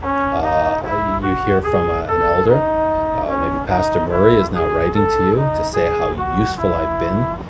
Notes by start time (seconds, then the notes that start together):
0.02 C#4
0.43 D#4
0.84 E4
1.22 F#4
1.63 G#4
2.08 A4
2.49 D#4
3.27 C#4
3.69 D#4
4.10 E4
4.55 G#4
4.94 A4
5.36 D#4
5.73 G#4
6.17 F#4
6.57 E4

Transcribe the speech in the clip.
uh, you hear from a, an elder. Uh, maybe Pastor Murray is now writing to you to say how useful I've been